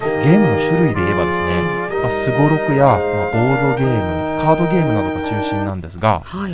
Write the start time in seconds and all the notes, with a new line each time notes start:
0.00 D#3 A#3 G4 D#5
0.93 F3 F4 G#4 D5
1.88 G3 D#4 A#4 D#5
2.86 G#3 C5 F5
3.32 A#3 D4 A#4
3.76 D#3 D#4 G5
4.78 D#4
5.22 D4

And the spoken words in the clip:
ゲームの種類で言えばですね、ええ。まあ、スゴロクや、まあ、ボードゲーム、カードゲームなどが中心なんですが、はい。